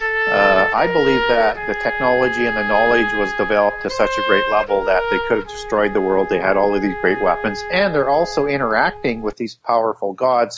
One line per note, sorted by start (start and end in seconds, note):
0.00 0.76 A4
0.76 1.54 A#4
1.55 3.88 G#4
3.88 4.66 C5
4.68 5.45 A#4
5.45 9.33 G#4